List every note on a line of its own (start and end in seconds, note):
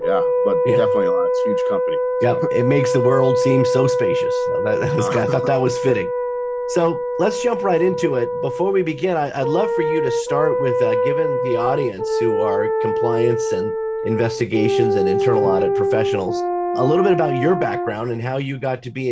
0.00 9.41 B4
9.41 10.26 A#4
10.26 11.97 B4
11.97 14.52 A4
14.52 16.24 G4
16.24 17.95 F4